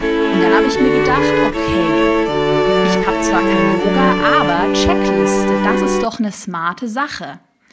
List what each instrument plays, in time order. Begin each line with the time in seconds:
0.00 cello A3, viola C#4, violin E4 A4
0.74 cello D3, viola D4, violin F#4
1.13 violin G#4 B4
1.52 cello A3, viola E4, violin A4 C#5
2.25 cello D3, viola F#4, violin D5
2.66 cello F#3
3.01 cello A3, viola E4, violin C#5
3.40 cello G3
3.78 cello F#3, viola D4, violin D5
4.19 cello D3
4.54 cello G3, violin G4 B4
5.67 violin F#4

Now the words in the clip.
Und dann habe ich mir gedacht, okay, ich habe zwar kein Yoga, aber Checkliste, das ist doch eine smarte Sache.